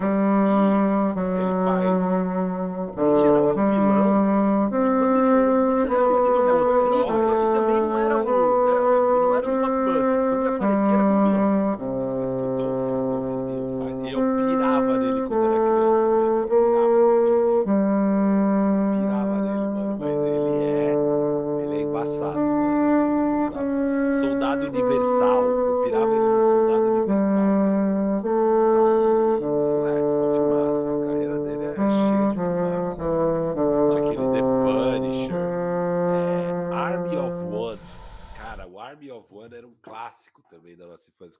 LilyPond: \new Staff \with { instrumentName = "bassoon" } { \time 4/4 \tempo 4 = 51 g4 fis4. d8 g4 | c'4 b4 a4 b4 | c'4 g4 c2 | c'4 a4 ais4 g4~ |
g4 d2 d'4 | cis'4 b4 a4 g4 | a4 d2 g8 f8 | e8 d8 c4 f2 | }